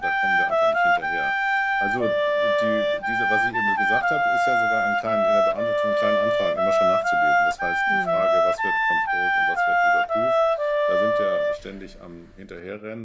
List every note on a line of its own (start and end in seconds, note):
0.00 0.49 G5
0.49 0.73 E5
0.73 0.98 F5
1.01 1.99 G5
1.99 3.00 D5
3.01 3.51 G5
3.52 3.76 A5
3.76 4.01 G5
4.01 5.02 F5
5.05 5.55 E5
5.55 6.55 D5
6.55 7.02 E5
7.02 7.53 F5
7.58 8.05 G5
8.05 8.55 E5
8.57 9.06 A5
9.06 9.55 G5
9.55 10.05 F5
10.08 10.57 E5
10.57 11.58 D5